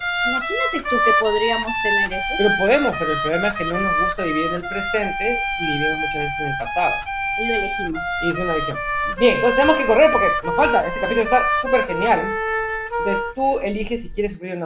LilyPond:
\new Staff \with { instrumentName = "oboe" } { \time 4/4 \tempo 4 = 144 f''4 e''4 d''4 ais''4 | a''4 g''4. f''8 dis''4 | f''8 dis''8 d''4 dis''4 f''4 | g''1 |
gis''4 g''2 f''4 | dis''4 d''4 c''2 | d''4 ais'4 c''4 d''4 | c''8 ais'8 a'2 ais'4 | }